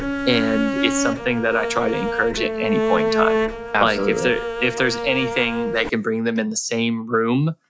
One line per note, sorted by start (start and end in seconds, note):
0.00 1.16 C#4
1.16 2.34 A#3
2.35 3.49 A3
3.49 5.84 A#3